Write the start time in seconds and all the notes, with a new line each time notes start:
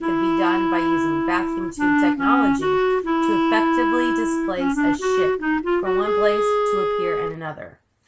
0.00 E4
1.76 D4
2.16 C#4
2.59 F#4
3.03 E4
4.55 C#4
4.74 D4
4.98 F#4
5.38 D#4
5.63 F4
5.82 F#4
6.02 G#4